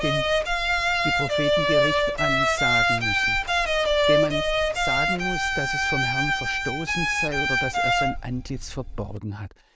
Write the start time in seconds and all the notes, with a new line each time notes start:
0.00 D#5
0.45 F5
1.29 D5
2.18 E5
2.57 F5
3.01 G5
3.47 F5
3.66 D#5
3.85 D5
4.30 D#5
4.75 F5
5.19 G5
6.86 G#5
7.31 G5
7.73 F5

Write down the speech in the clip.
dem die Propheten Gericht ansagen müssen, dem man sagen muss, dass es vom Herrn verstoßen sei oder dass er sein Antlitz verborgen hat.